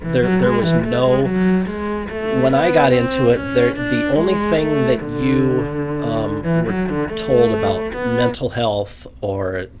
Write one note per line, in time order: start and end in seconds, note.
0.03 0.22 E3
0.22 0.43 F#3
0.43 0.63 G#3
0.63 0.84 E3
0.84 1.04 A3
1.04 1.23 G#3
1.23 1.65 F#3
1.66 2.08 G#3
2.09 2.50 A3
2.50 2.90 B3
2.90 3.32 C4
3.35 3.76 C#4
3.76 4.16 D4
4.16 4.57 G#3
4.57 4.98 A3
5.00 6.43 D3
6.43 6.64 E3
6.68 6.89 F#3
6.89 7.08 D3
7.08 7.92 A3
7.93 8.34 B3